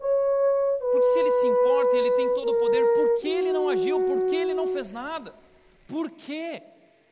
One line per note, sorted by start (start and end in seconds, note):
0.00 0.80 C#5
0.80 2.42 B4
2.43 3.22 A#4
3.22 4.85 F#4